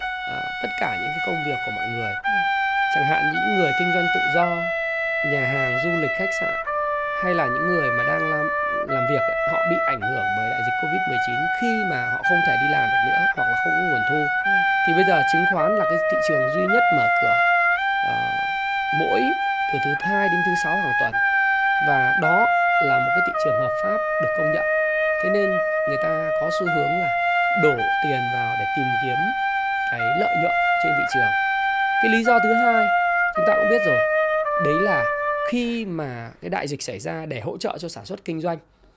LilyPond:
\new Staff \with { instrumentName = "trumpet" } { \time 4/4 \tempo 4 = 54 fis''2 g''4 fis''4 | e''2 d''2 | e''4 fis''2 g''4 | fis''4 g''4 dis''4 f''4 |
g''2 gis''4 g''4 | f''4 dis''2. | f''4 g''2 f''4 | g''4 f''4 dis''4 d''4 | }